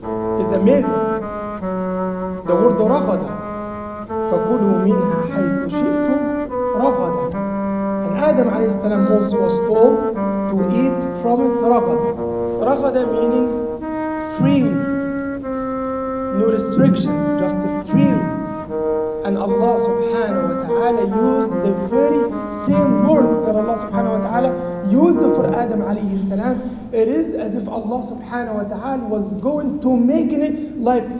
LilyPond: \new Staff \with { instrumentName = "bassoon" } { \time 4/4 \tempo 4 = 74 a,4 a8 gis8 fis4 e8 fis8 | gis4 a4 b8 cis'8 d'4 | b4 g2 c'8 ais8 | a8 g8 f4 ais4 ais,4 |
dis4 dis'4 cis'4 c'4~ | c'4 d'4 dis'4 dis4 | ais4 c'8 ais8 a8 f8 ais8 gis8 | g8 dis8 gis8 g8 f4 dis4 | }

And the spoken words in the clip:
is amazing the word رغد فكلوا منها حيث شئتم رغدا and Adam alayhi salam also was told to eat from it رغدا رغدا meaning freely no restriction just freely and Allah subhanahu wa ta'ala used the very same word that Allah subhanahu wa ta'ala used for Adam alayhi salam. It is as if Allah subhanahu wa ta'ala was going to make it like,